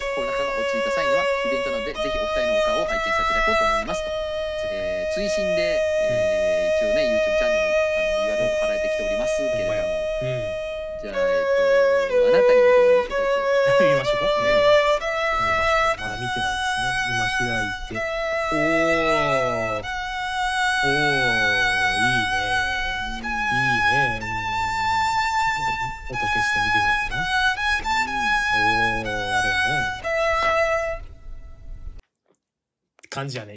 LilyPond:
\new Staff \with { instrumentName = "violin" } { \time 4/4 \tempo 4 = 62 cis''2 dis''4 e''4 | dis''1~ | dis''2.~ dis''8 cis''8~ | cis''8 b'4 cis''4 d''4 e''8~ |
e''8 fis''2 e''4.~ | e''8 fis''2.~ fis''8 | gis''4 a''2 gis''4 | fis''8 gis''16 a''16 gis''4 fis''4 e''4 | }